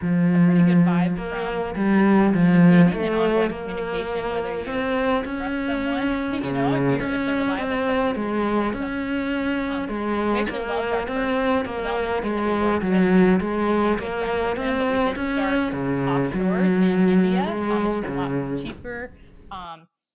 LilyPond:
\new Staff \with { instrumentName = "cello" } { \time 4/4 \tempo 4 = 103 f2 ais4 g4 | f4 a4 ais2 | c'4 cis'2 cis4 | cis'4 c'4 gis4 cis'4~ |
cis'4 gis4 ais4 c'4 | ais4 gis4 fis4 gis4 | ais4 c'4 cis'4 cis4 | fis2 gis4 cis4 | }